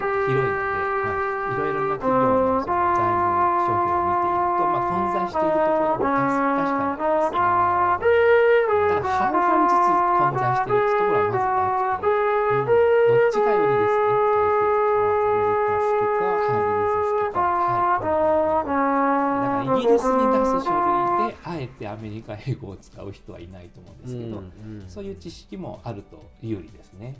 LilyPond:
\new Staff \with { instrumentName = "trombone" } { \time 4/4 \tempo 4 = 90 g'2. c'4 | f'1 | dis'4 cis'4. dis'8 f'4 | ais'4 gis'8 fis'8 f'4. fis'8 |
gis'4 fis'4 gis'4 ais'4 | gis'1~ | gis'2 f'4 dis'4 | cis'4. c'16 ais16 c'4 f'4 | }